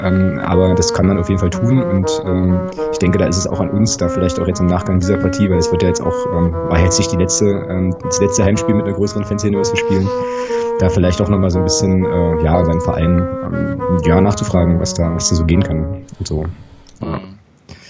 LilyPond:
\new Staff \with { instrumentName = "bassoon" } { \time 4/4 \tempo 4 = 120 cis'4 ais4 gis4 fis8 f8 | dis8 cis8 fis8 dis8 gis4 cis4 | c'4 gis4 cis'4 ais4 | b4 e2. |
b4 e4 gis4 ais4 | b4 ais4 gis4 dis4 | ais4 b4 c'4 cis'8 b8 | ais8 gis8 fis4 gis4 cis4 | }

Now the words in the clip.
Ähm, aber das kann man auf jeden Fall tun und ähm, ich denke, da ist es auch an uns, da vielleicht auch jetzt im Nachgang dieser Partie, weil es wird ja jetzt auch, ähm, war jetzt nicht die letzte, ähm, das letzte Heimspiel mit einer größeren Fanszene, was wir spielen, da vielleicht auch nochmal so ein bisschen, äh, ja, beim Verein, ähm, ja, nachzufragen, was da, was da so gehen kann und so. Ja.